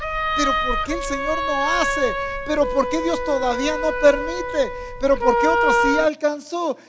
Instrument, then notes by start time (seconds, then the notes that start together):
oboe
0.00 D#5
0.88 C#5
2.60 B4
5.19 A#4